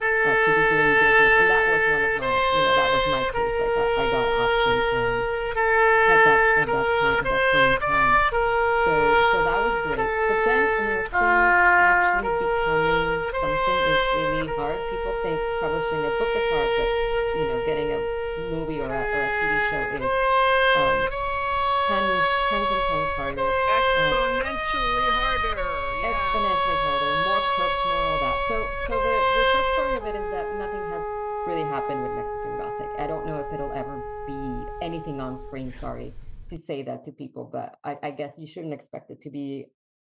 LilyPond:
\new Staff \with { instrumentName = "oboe" } { \time 4/4 \tempo 4 = 54 a'2 c''4 ais'4~ | ais'4 a'4 ais'8 c''8 d''8 ais'8~ | ais'4 a'4 f'4 ais'4 | c''4 ais'2.~ |
ais'4 gis'4 c''4 cis''4~ | cis''4 c''4 dis''4 cis''4~ | cis''2 c''4 gis'4~ | gis'1 | }